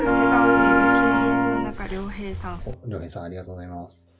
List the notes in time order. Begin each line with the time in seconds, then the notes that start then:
0.00 A#2 C#4 F4 A#4